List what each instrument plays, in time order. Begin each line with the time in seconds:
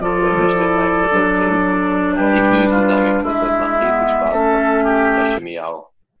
0.00 bassoon F3, clarinet F4, oboe A4, flute D5
0.53 clarinet E4
1.11 bassoon F#3, clarinet D4
2.15 bassoon G3, oboe G4, flute B4
2.70 oboe F4
3.23 bassoon G#3, oboe E4, flute E5
3.78 clarinet B3
4.31 bassoon A3, clarinet C#4, oboe A4
4.83 oboe G4